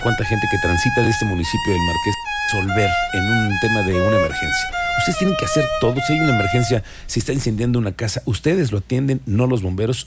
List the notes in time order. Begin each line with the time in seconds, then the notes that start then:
0.00 F#5
0.22 G#5
1.42 A#5
2.25 G#5
2.68 F5
3.09 F#5
3.49 G#5
3.92 C#5
4.29 F#5
4.72 F5
5.13 D#5
5.95 F5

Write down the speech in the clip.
Cuánta gente que transita de este municipio del Marqués resolver en un tema de una emergencia. Ustedes tienen que hacer todo. Si hay una emergencia, si está incendiando una casa, ustedes lo atienden, no los bomberos.